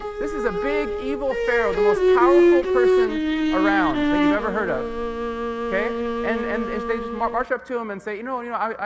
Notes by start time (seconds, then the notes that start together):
0.00 G#4
1.30 A#4
1.74 G#4
1.96 F#4
2.18 F4
2.64 F#4
3.08 D#4
3.93 D4
4.38 A#3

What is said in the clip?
This is a big, evil Pharaoh, the most powerful person around that you've ever heard of, okay? And, and they just march up to him and say, you know, you know I,